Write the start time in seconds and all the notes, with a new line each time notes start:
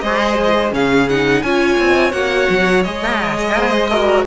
0.00 G#3 G#4 C5 D#5
0.70 C#3 C#4 G#4 F5
1.08 D#4 F#5
1.42 C#4 F4 C#5 G#5
1.78 C4
2.11 A#3 F#4 F#5
2.49 F#3
2.83 G#3 G#4 D#5
3.55 C5
3.90 F#4 A#4